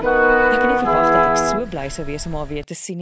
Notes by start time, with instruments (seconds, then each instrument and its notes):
0.00 bassoon D#3, clarinet B3, oboe F#4, flute B4
0.82 bassoon E3, oboe E4, flute G#4